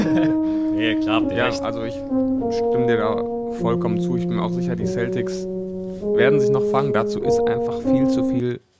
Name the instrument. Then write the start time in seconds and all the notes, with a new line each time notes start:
tuba
0.00 D#4
1.22 C#4
2.09 C4
2.41 A#3
3.58 F3
4.82 F#3
6.00 G#3
7.23 A#3
7.84 C4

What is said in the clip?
nee, klar, habt ihr ja, recht. Also ich stimme dir da vollkommen zu. Ich bin mir auch sicher, die Celtics werden sich noch fangen. Dazu ist einfach viel zu viel